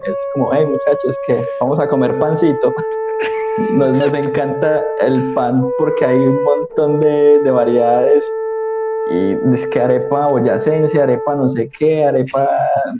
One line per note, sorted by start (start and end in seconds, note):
0.00 1.67 C#5
1.67 5.56 A4
5.58 6.69 B4
6.70 11.70 A4